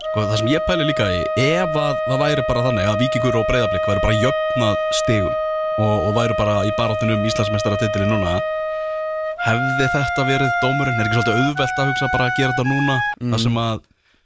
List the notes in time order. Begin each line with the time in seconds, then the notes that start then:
0.00 D#5
9.37 F5
11.54 F#5
12.63 G#5